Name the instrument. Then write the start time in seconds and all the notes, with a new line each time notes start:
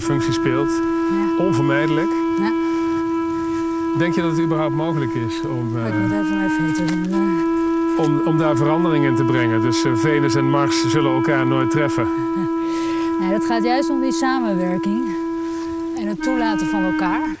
clarinet
0.00 E4
5.88 D#4
7.07 E4
16.18 D#4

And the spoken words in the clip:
functie speelt. Ja. Onvermijdelijk. Ja. Denk je dat het überhaupt mogelijk is om, Maar ik eh, moet even mijn veter doen. eh. om, om daar verandering in te brengen? Dus Venus en Mars zullen elkaar nooit treffen. Nee, het gaat juist om die samenwerking en het toelaten van elkaar.